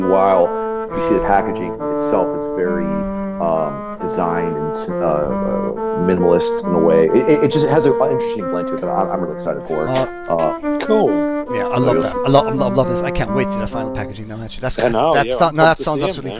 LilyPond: \new Staff \with { instrumentName = "bassoon" } { \time 4/4 \tempo 4 = 136 b4 a4 e4 a,4 | d2 g2 | gis4 a2 f4 | g4 a4 ais4 g4 |
a4 ais2 c'4 | f2 f'4. e'8 | d'8 cis'8 d'4 b4 c'8 b8 | a8 g8 f4 g4 c4 | }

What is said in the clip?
While you see the packaging itself is very um, designed and uh, uh, minimalist in a way. It, it- it just has an interesting blend to it that I'm, I'm really excited for. Uh, Uh, Cool. Yeah, I So love that. I love, I'm, I'm loving this. I can't wait to see the final packaging now. Actually, that's I know, that's yeah, not, no, that sounds absolutely man.